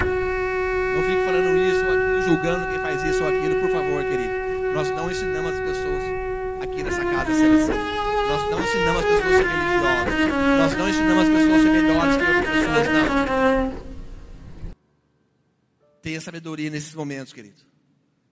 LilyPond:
\new Staff \with { instrumentName = "cello" } { \time 4/4 \tempo 4 = 140 fis'1~ | fis'1~ | fis'1~ | fis'1 |
f'4 dis'4 gis'2 | ais'4 gis'8 fis'8 f'4. dis'8 | cis'4 dis'2. | cis'8 f'8 dis'8 ais8 dis'8 cis'8 c'4 | }